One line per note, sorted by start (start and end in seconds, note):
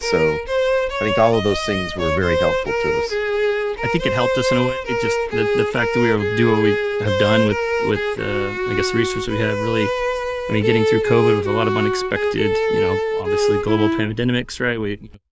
0.01 0.45 A#4
0.47 0.89 C5
0.89 1.32 C#5
1.32 1.98 D#5
1.98 2.20 C#5
2.21 2.64 C5
2.64 3.08 A#4
3.09 3.75 G#4
3.77 3.98 A#4
3.98 4.84 C5
4.84 5.28 A#4
5.30 5.73 G#4
5.73 6.17 A#4
6.18 7.05 G#4
7.05 7.49 C5
7.49 7.93 A#4
7.95 8.17 G#4
8.17 9.27 F#4
9.28 10.61 B4
10.61 11.04 A4
11.04 11.45 G#4
11.45 12.11 F#4
12.14 12.36 G#4
12.37 13.23 A4
13.23 13.67 G#4
13.67 14.11 E4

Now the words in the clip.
So, I think all of those things were very helpful to us. I think it helped us in a way. Just the the fact that we were able to do what we have done with with uh, I guess the resources we have really. I mean, getting through COVID with a lot of unexpected, you know, obviously global pandemics, right? We you